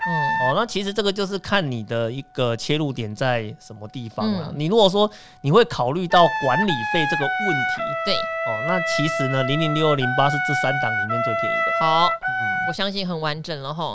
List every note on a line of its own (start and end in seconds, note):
0.00 0.55 A5
0.55 6.10 F#5
6.10 6.65 A5
6.67 7.21 G#5
7.21 7.77 F#5
7.78 10.00 E5
10.01 11.08 F#5
11.08 12.19 E5
12.21 12.77 F#5